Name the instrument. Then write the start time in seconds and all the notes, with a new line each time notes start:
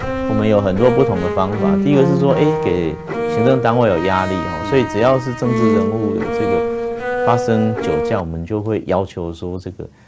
double bass
0.00 C4
0.78 A#3
1.14 G#3
1.56 G3
1.94 F3
2.31 D#3
3.12 A#3
3.89 D#4
5.43 A3
6.23 A#3
6.99 B3
7.80 A#3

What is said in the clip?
我们有很多不同的方法。第一个是说，哎，给行政单位有压力哦，所以只要是政治人物有这个发生酒驾，我们就会要求说，这个